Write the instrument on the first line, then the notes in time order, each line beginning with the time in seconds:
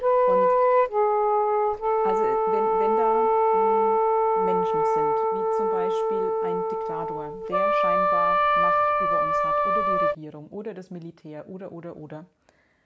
saxophone
0.00 B4
0.88 G#4
1.78 A4
7.50 D5